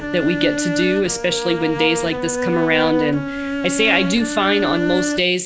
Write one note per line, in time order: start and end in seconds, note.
0.00 1.03 D4
1.05 2.09 A#3
2.10 3.13 B3
3.13 4.16 C#4
4.18 5.20 D4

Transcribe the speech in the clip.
that we get to do, especially when days like this come around. And I say I do fine on most days,